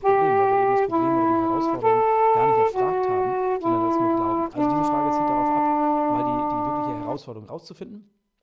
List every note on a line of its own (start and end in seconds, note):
0.02 0.87 G4
0.87 1.77 E4
1.81 2.71 A4
2.71 3.59 F#4
3.59 4.48 E4
4.52 7.17 D4